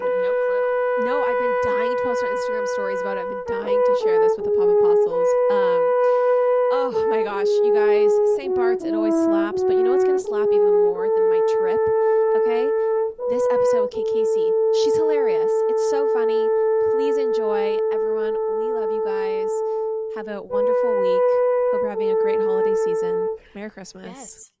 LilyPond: \new Staff \with { instrumentName = "horn" } { \time 4/4 \tempo 4 = 82 b'1~ | b'8. ais'16 b'8 a'8 gis'4 b'4~ | b'4. a'8 gis'4. fis'8 | e'4 fis'4 gis'4 a'4~ |
a'2 b'4 a'4~ | a'1~ | a'1 | b'2 a'2 | }